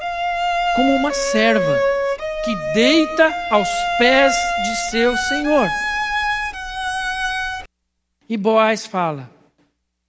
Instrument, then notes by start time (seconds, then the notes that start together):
violin
0.00 F5
1.09 C#5
2.19 D#5
3.27 F5
4.91 F#5
5.44 G#5
6.53 F#5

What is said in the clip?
como uma serva que deita aos pés de seu senhor. E Boaz fala: